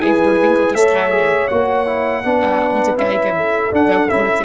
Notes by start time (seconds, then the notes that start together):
0.00 E4 G#4 B4 G#5
0.73 A3 A4 C#5 E5
1.11 G#4
1.47 A#3 F#4 F#5
1.86 E4
2.23 B3 D4 B4
2.96 C#4 E4 E5
3.36 A4
3.71 D4 F#5
4.09 C#4 E4 E5